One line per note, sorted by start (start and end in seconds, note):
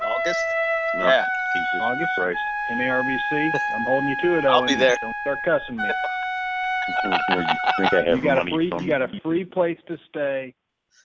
0.00 1.15 E5
1.16 2.31 F#5
2.31 5.77 G#5
5.77 8.08 F#5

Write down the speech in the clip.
August. No, Yeah. Jesus August? Christ. MARBC. I'm holding you to it. I'll Owen. be there. Don't start cussing me. You think I have You got a free. You got a free place to stay.